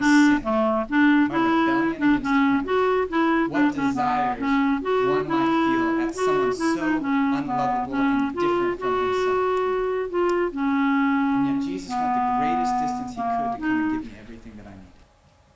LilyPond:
\new Staff \with { instrumentName = "clarinet" } { \time 4/4 \tempo 4 = 137 d'4 a4 d'4 e'4~ | e'8 d'8 cis'4 fis'4 e'4 | d'8 cis'8 b4 cis'4 fis'4 | e'2 fis'4 e'8 dis'8 |
cis'4 b4 cis'4 f'4 | fis'2. f'4 | cis'2. b4~ | b2 ais4 dis'4 | }